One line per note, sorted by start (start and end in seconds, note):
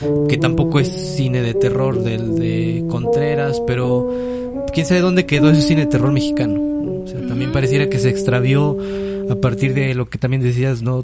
0.01 0.38 D3
0.38 0.76 E3
0.78 1.52 F#3
1.52 1.90 G3
1.92 2.26 F#3
2.26 3.02 E3
3.03 3.79 A#3
3.81 4.53 B3
4.53 5.29 C#4
5.36 6.84 D4
6.84 7.60 F#3
7.61 9.88 G3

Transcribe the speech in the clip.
que tampoco es cine de terror del de Contreras, pero quién sabe dónde quedó ese cine de terror mexicano. ¿no? O sea, también pareciera que se extravió a partir de lo que también decías, ¿no?